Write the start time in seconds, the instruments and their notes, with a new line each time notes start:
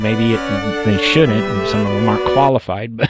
0.00 cello B3, viola B4, violin D5 F#5
0.31 cello C#4
0.60 cello D4, viola A4
0.95 violin C#5
1.23 cello G3, viola G4, violin B4 E5
1.55 cello A3
1.86 cello B3, viola F#4, violin D5